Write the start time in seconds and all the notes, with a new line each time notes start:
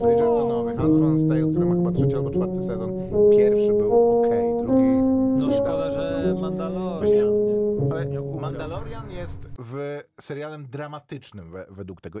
0.00 A#3
0.78 D#3
1.54 F3
1.97 C#3
2.33 F#3
3.12 G#3
3.89 A#3
4.67 C4
5.47 C#4
6.22 F#3
7.00 G#3
7.78 C#3